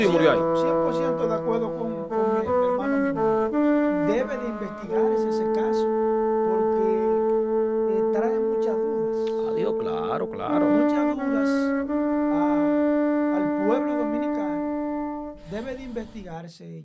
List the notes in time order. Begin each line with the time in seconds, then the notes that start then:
0.00 E3
2.08 A3
2.44 B3
2.79 C#4
3.14 A3
3.50 D4
4.17 G#3
4.86 A3
10.47 D4
11.16 C#4
11.86 D4